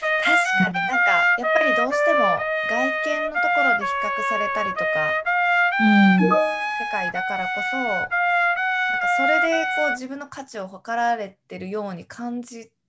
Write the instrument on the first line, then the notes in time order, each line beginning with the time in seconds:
trumpet
0.02 D#5
0.24 F5
0.45 F#5
0.73 G5
0.92 F5
1.42 D#5
1.90 D5
2.37 D#5
3.33 F5
3.80 C#5
4.75 D#5
5.25 F5
5.71 G5
6.18 G#5
7.14 F#5
8.10 F5
8.55 F#5
9.01 F5
9.50 F#5